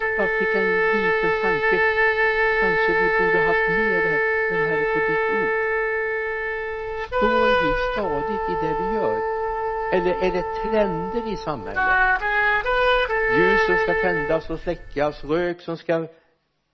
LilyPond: \new Staff \with { instrumentName = "oboe" } { \time 4/4 \tempo 4 = 133 a'1~ | a'1~ | a'1~ | a'2.~ a'8. b'16~ |
b'4.~ b'16 a'2~ a'16~ | a'1~ | a'2 fis'4 gis'4 | b'4 a'2. | }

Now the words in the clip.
Bara skicka en liten tanke. Kanske vi borde haft mer det här men herre på ditt ord. Står vi stadigt i det vi gör? Eller är det trender i samhället? Ljus som ska tändas och släckas rök som ska